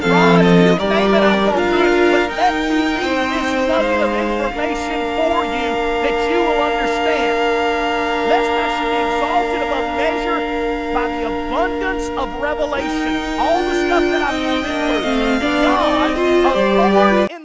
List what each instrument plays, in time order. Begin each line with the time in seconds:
0.00 cello F3, viola C4, violin A4 F5
0.42 violin D#5
0.78 cello G3, viola G4, violin A#4 D5
1.53 cello D4, viola F4, violin F5
2.27 viola D#4, cello D#4, violin G5
3.01 cello C4, violin C5
3.76 cello G#3, violin F5
4.52 cello A#3, viola D4, violin A#4
12.76 viola D#4, cello D#4, violin G5
13.53 cello D4, viola F4
14.26 cello C4, viola D#4, violin D#5
14.64 cello A#3, viola D4
15.02 cello A3, viola C4, violin F5
15.40 cello B3, viola D4, violin D5
15.78 cello C4, viola D#4, violin D#5
16.15 viola F4, violin C5
16.52 cello G3, viola G4, violin D5
16.93 violin B4
17.09 viola F4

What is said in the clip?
rods. You name it, I've gone through it. But let me leave this nugget of information for you that you will understand. Lest I should be exalted above measure by the abundance of revelations, all the stuff that I've been through. God, a thorn in